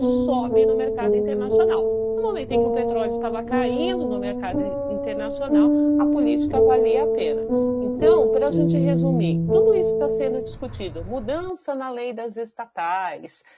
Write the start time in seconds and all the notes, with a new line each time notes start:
0.00 B3
0.50 A3
1.00 G#3
1.49 A3
2.50 A#3
3.50 B3
4.53 C#4
5.48 D4
6.52 A3
7.48 B3
8.00 A3
8.50 E3
9.48 A3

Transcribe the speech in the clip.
sobe no mercado internacional. No momento em que o petróleo estava caindo no mercado internacional, a política valia a pena. Então, para a gente resumir, tudo isso está sendo discutido: mudança na lei das estatais,